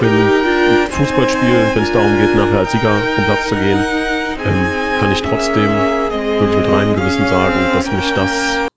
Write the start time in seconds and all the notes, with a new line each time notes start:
0.00 D#4 G4 A#4 G5
0.44 D4 F4
0.89 C4 D#4 C5 G#5
1.75 D4 F4 A#4
2.62 D#4 G5
3.51 F#5
4.36 C4 G#4 G#5
5.21 A#3 C#4 E5
6.09 G#3 C4 D#5
6.96 C#4 F5
7.41 C4
7.84 A#3 A#4 G5